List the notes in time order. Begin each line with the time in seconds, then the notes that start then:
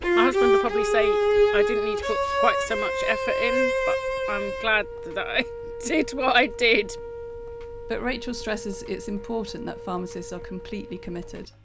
0.03 F4
0.32 G4
0.69 G#4
2.02 C#5
2.69 C5
4.69 A#4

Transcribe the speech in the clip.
My husband would probably say I didn't need to put quite so much effort in, but I'm glad that I did what I did. But Rachael stresses it's important that pharmacists are completely committed.